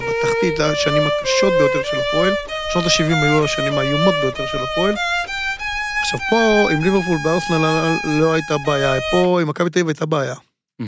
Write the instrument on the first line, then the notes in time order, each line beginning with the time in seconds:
violin
0.00 A#4
0.63 D5
1.23 C5
1.83 D5
2.48 D#5
3.09 F5
3.42 D#5
3.71 D5
4.35 D#5
4.95 F5
5.27 G5
5.58 G#5
6.19 G5
6.80 G#5
8.64 D#5